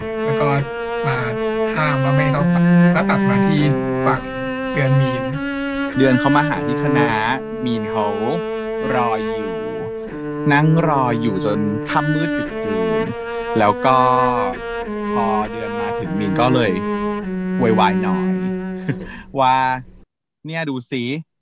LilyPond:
\new Staff \with { instrumentName = "cello" } { \time 4/4 \tempo 4 = 101 a4 ais4 a4 c'4 | f4 g4 c4 c'4~ | c'4 cis'4 d'4 d4 | a1~ |
a4 d2. | d'4 a4 ais4 b4~ | b8 ais8 gis4 ais4 dis4 | gis4 fis2. | }